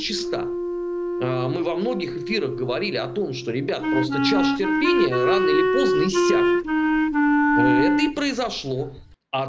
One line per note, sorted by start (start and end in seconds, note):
0.00 3.80 F4
3.80 4.05 D#4
4.07 4.58 C#4
4.60 4.83 D#4
4.83 5.08 F4
5.09 6.11 F#4
6.11 6.62 F4
6.64 7.10 D#4
7.10 8.12 D4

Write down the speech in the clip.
чиста. А, мы во многих эфирах говорили о том, что, ребят, просто чаш терпения рано или поздно иссякнет. Э, это и произошло. А